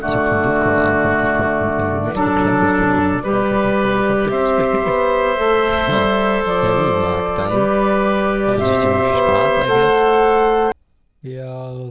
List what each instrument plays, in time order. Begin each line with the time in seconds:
0.00 bassoon D3, clarinet A3, oboe F#4, flute D5
2.13 bassoon F#3, clarinet D4, oboe A4
3.23 bassoon G3, clarinet G4, oboe B4
4.28 bassoon C4, oboe C5, flute E5
4.83 bassoon B3
5.36 bassoon A3, clarinet A4
5.89 bassoon G3
6.45 bassoon F3, flute D5
7.48 bassoon G3, clarinet G4, oboe B4
8.58 bassoon C4, oboe C5, flute E5
9.11 bassoon B3
9.66 bassoon A3, clarinet A4, flute F#5